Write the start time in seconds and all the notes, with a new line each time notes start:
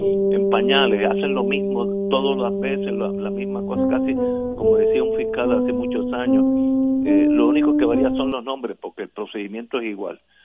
0.00 G3
3.74 C4
4.15 B3
4.61 A3
5.42 B3
6.25 C4
7.05 D4
7.92 C4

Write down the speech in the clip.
en pañales, hacen lo mismo todas las veces, la, misma cosa, casi como decía un fiscal hace muchos años. Eh, lo único que varía son los nombres, porque el procedimiento es igual.